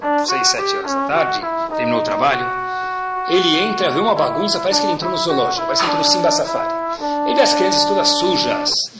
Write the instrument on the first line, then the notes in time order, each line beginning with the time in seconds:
trombone
0.02 D4
0.28 F#4
0.57 G4
0.84 C#4
1.13 F#4
1.42 E4
1.70 D#4
2.31 F#4
4.15 E4
4.69 D4
5.01 E4
5.28 F#4
5.57 E4
5.85 D4
6.43 E4
6.99 D4